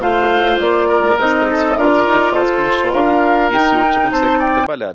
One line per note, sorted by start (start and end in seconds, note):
0.00 0.58 A3
0.00 1.17 F4
0.00 0.88 C5
0.00 0.59 F5
0.60 1.18 A#3
0.60 1.19 D5
0.88 1.46 A#4
1.17 1.77 C4
1.17 1.76 D#4
1.17 1.77 D#5
1.50 1.78 A4
1.77 2.06 D4
1.77 3.52 F4
1.77 2.33 A#4
1.77 2.33 D5
2.06 2.33 D#4
2.33 2.92 F4
2.33 2.91 A4
2.33 2.92 C5
2.92 3.52 D4
2.92 4.09 A#4
2.92 3.50 F5
3.52 4.10 D#4
3.52 4.67 D#4
3.52 4.11 G5
4.11 4.67 C4
4.11 4.38 C5
4.11 4.41 A5
4.38 4.67 D5
4.38 4.67 G5